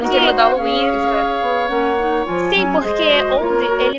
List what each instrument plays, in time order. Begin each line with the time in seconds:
0.00 bassoon D#4, clarinet F#4, oboe A#4, flute F#5
0.29 oboe C5
0.55 bassoon C#4, clarinet G#4, oboe C#5, flute F5
1.41 bassoon B3
1.68 bassoon A#3, clarinet C#4, flute F#5
1.98 clarinet D#4
2.25 bassoon F3, clarinet F4, flute G#5
2.54 bassoon F#3, clarinet C#4
2.80 bassoon G#3, clarinet G#4, oboe C5, flute D#5
3.09 clarinet F#4
3.36 bassoon A#3, clarinet F4, oboe A#4, flute C#5
3.67 clarinet F#4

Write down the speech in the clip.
um que... tema de Halloween, exato. Sim, porque Old, ele